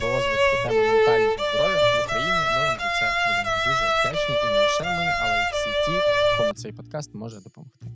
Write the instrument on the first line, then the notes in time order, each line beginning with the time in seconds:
violin
0.00 C#5
0.68 A4
1.37 D5
2.08 E5
2.78 F5
3.44 E5
4.13 D5
4.83 F5
5.51 D5